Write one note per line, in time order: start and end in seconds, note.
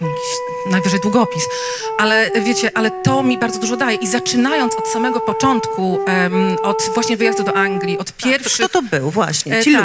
0.00 1.78 B4
1.78 2.23 A4
2.23 2.68 G4
2.70 4.47 F#4
4.47 5.81 A4
5.86 6.28 G4
6.28 7.16 A4
7.16 8.06 G4